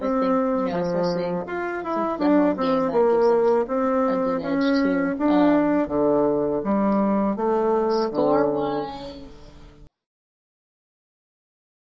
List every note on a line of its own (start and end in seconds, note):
0.00 0.70 C4
0.70 1.44 F3
1.46 1.83 F4
1.84 2.18 E4
2.18 2.55 D4
2.57 2.91 C4
2.91 3.65 A#3
3.67 4.41 C4
4.41 5.15 C#4
5.18 5.88 D4
5.88 6.62 D3
6.63 7.36 G3
7.36 8.10 A3
8.10 8.85 D3